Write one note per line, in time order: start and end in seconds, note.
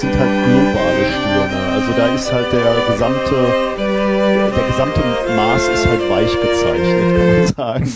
0.00 0.74 G3
0.00 0.75 D4
0.00 0.74 B4
0.00 2.23 G5
0.74 1.49 C3
0.74 1.12 D#4
0.74 1.09 C5
1.09 1.48 D4
1.09 1.47 D5
1.48 2.23 C4
1.48 2.24 D#5
2.23 2.98 B3
2.23 5.22 G4
2.23 2.98 D5
2.23 2.99 D5
3.00 3.75 C4
3.00 3.76 C5
3.00 3.75 D#5
3.76 4.50 G3
3.76 4.52 B4
3.76 4.52 D5
4.50 4.87 C4
4.50 6.39 C5
4.50 5.26 D#5
4.87 5.24 A#3
5.22 5.98 A3
5.22 7.47 F4
5.22 5.99 F5
5.98 6.73 A#3
5.98 6.74 D5
6.39 7.13 A#4
6.75 7.50 F3
6.75 7.50 C5
7.13 7.50 A4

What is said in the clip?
sind halt globale Stürme. Also da ist halt der gesamte der gesamte Mars ist halt weich gezeichnet, kann man sagen.